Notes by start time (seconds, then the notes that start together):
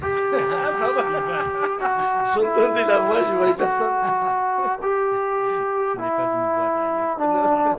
0.02 G4
1.79 F#4
2.40 E4
3.58 F#4
4.82 G4
5.98 E4
7.17 D4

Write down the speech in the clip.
ah, pardon. J'entendais la voix, je ne voyais personne. Ce n'est pas une voix d'ailleurs qui,